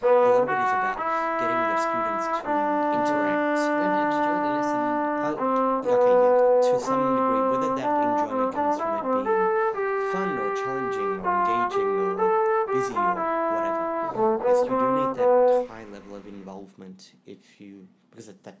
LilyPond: \new Staff \with { instrumentName = "trombone" } { \time 4/4 \tempo 4 = 123 b4 fis'4 e'2~ | e'4 d'2.~ | d'2. c'4 | b2 c'2 |
d'4 c'8 d'8 e'8 c'8 a'4 | g'2. f'4 | g'4 a'4 g'8 f'8 e'4~ | e'4 a8 b8 c'4 b4 | }